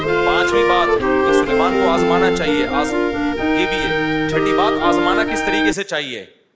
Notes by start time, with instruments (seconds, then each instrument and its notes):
0.00 tuba A3, clarinet F4, viola C5
0.06 oboe F5
0.51 tuba A#3, viola A#4, oboe D5
0.87 viola A4
0.99 tuba C4, clarinet D#4, viola G4, oboe C5
1.24 tuba A#3, clarinet D4
1.45 tuba A3, clarinet C4, viola C5, oboe F5
1.69 tuba G3, viola A#4
1.93 tuba F3, viola A4
2.42 tuba A#3, clarinet D4, viola A#4
2.67 tuba C4, clarinet D#4
2.88 tuba D4, clarinet F4
3.11 tuba A#3, clarinet D4
3.35 clarinet D#4, tuba D#4, oboe G5
3.83 tuba D#3
4.32 tuba D#4, clarinet G4, oboe D#5
4.78 tuba D4, clarinet F4, oboe F5
5.26 tuba D#4, clarinet D#4, oboe G5